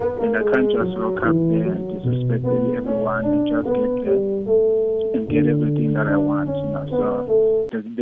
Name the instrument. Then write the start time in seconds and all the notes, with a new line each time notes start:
tuba
0.00 B3
0.18 A#3
0.38 G#3
0.79 F#3
1.24 E3
1.63 F#3
2.03 B2
2.44 B3
2.85 C#4
3.22 D4
3.65 B3
4.05 G3
4.45 A3
5.28 D3
6.06 D4
6.46 C#4
6.91 B3
7.27 A3